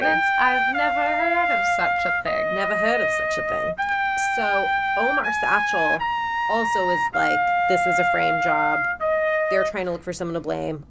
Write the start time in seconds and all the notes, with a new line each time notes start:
0.00 G5
0.73 F5
2.25 D#5
3.77 G5
5.23 G#5
5.99 A#5
7.12 F5
8.99 D#5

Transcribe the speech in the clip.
evidence. I've never heard of such a thing. Never heard of such a thing. So Omar Satchel also is like, this is a frame job. They're trying to look for someone to blame.